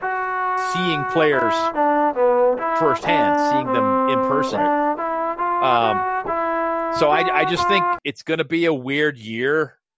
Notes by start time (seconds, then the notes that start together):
0.01 F#4
1.31 E4
1.74 D4
2.14 B3
2.58 E4
3.06 D4
3.65 C4
4.55 D4
4.97 E4
5.38 F4
5.82 F#4
6.27 E4
7.10 F#4
7.56 F4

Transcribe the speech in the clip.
seeing players firsthand, seeing them in person. Right. Um, so I, I just think it's going to be a weird year.